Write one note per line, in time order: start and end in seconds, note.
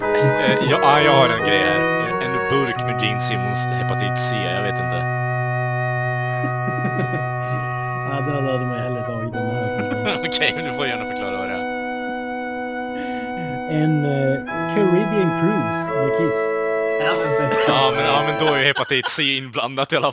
0.00 0.68 G#3
0.00 0.67 D#4
0.00 0.65 G#4
0.00 0.69 B4
0.68 0.99 F#3
0.68 1.38 E4
0.68 1.38 A#4
0.68 1.37 C#5
0.99 1.33 E3
1.37 1.73 D#3
1.37 9.12 F#4
1.37 2.08 B4
1.37 2.06 D#5
1.73 2.07 E3
2.06 2.75 F#3
2.06 2.76 A#4
2.06 2.75 C#5
2.75 9.30 B2
2.75 15.86 B4
2.75 9.31 D#5
9.12 14.46 D#4
9.32 14.50 B3
9.32 14.46 F#5
14.46 15.86 E3
14.46 17.22 E4
14.46 15.84 G#5
15.86 18.62 A3
15.86 18.62 C#5
15.86 17.93 E5
17.23 17.92 A4
17.93 18.62 E4
17.93 18.62 G5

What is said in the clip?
Eh, ja, ah, jag har en grej här. Eh, en burk med Gene Simmons hepatit C, jag vet inte. Ja, det hade man ju hellre tagit än det här. Okej, du får gärna förklara vad det är. En eh, Caribbean Cruise med Kiss. Ja, men för Ja men, ja, men då är ju hepatit C inblandat i alla